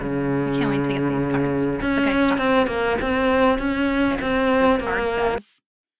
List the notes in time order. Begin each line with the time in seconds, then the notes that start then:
0.00 C#3
1.81 C#4
2.37 C4
2.67 A#3
3.01 C4
3.58 C#4
4.20 C4
4.79 A#3